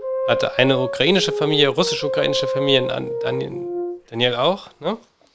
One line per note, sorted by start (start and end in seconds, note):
0.00 0.50 C5
0.50 1.00 C#5
1.00 1.75 G#4
1.76 1.98 A#4
1.98 2.98 C5
2.99 3.49 A#4
3.50 4.00 F4